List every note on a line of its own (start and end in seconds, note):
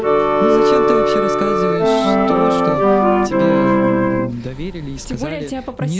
0.00 1.78 D3
0.00 1.76 F#4
0.00 2.77 A4
0.00 1.79 D5
1.78 2.03 A3
1.78 2.79 C4
1.78 2.28 E5
2.03 2.28 G3
2.28 2.79 F3
2.28 3.28 D5
2.77 3.30 G3
2.77 3.29 B3
2.77 3.01 G4
3.01 3.27 F4
3.27 4.31 C3
3.27 4.30 G3
3.27 4.28 E4
3.27 4.31 C5